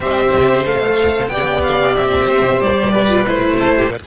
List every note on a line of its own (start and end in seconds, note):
0.00 0.64 C4
0.00 0.65 G4
0.00 1.30 C5
0.00 0.65 E5
0.64 1.27 A3
0.64 1.30 A4
0.64 1.28 F5
1.27 1.93 B3
1.27 3.09 G4
1.27 2.26 D5
1.27 1.61 G5
1.62 1.95 F5
1.96 2.60 C4
1.96 2.61 E5
2.26 2.91 C5
2.60 3.26 G3
2.60 3.26 D5
2.91 3.56 B4
3.09 3.25 F4
3.26 3.91 A3
3.26 3.91 E4
3.26 3.91 C5
3.59 3.75 A4
3.76 3.91 G4